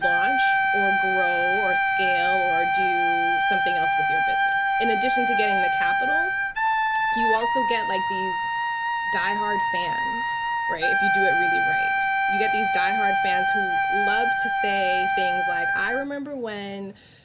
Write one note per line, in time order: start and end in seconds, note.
0.00 6.55 G5
6.55 7.39 A5
7.40 10.78 A#5
10.80 16.06 G5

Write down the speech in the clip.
launch or grow or scale or do something else with your business. In addition to getting the capital, you also get like these diehard fans, right? If you do it really right. You get these diehard fans who love to say things like, I remember when